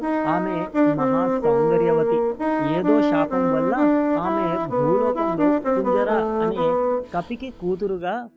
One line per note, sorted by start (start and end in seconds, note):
0.00 0.70 D#4
0.73 0.96 D4
0.96 1.41 C4
1.41 2.34 A#3
2.38 2.82 D#4
2.82 3.29 D4
3.29 3.75 C4
3.75 4.21 D4
4.22 4.69 E4
4.69 5.14 B3
5.14 5.37 E4
5.37 5.60 D4
5.64 5.83 C4
5.83 6.06 B3
6.06 6.53 A3
6.55 7.01 B3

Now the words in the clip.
ఆమె మహా సౌందర్యవతి. ఏదో శాపం వల్ల ఆమె భూలోకంలో కుంజర అనే కపికి కూతురుగా